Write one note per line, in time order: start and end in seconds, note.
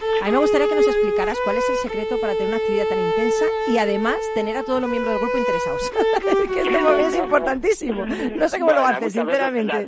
0.00 0.25 A4
0.25 1.32 G#4
1.32 1.86 B4
1.88 4.83 A4
4.83 5.91 B4
5.93 6.20 A4
6.22 6.47 G4
6.47 7.56 F#4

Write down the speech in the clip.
a mí me gustaría que nos explicaras cuál es el secreto para tener una actividad tan intensa y además tener a todos los miembros del grupo interesados. que esto para mí es importantísimo. No sé cómo lo haces, veces sinceramente.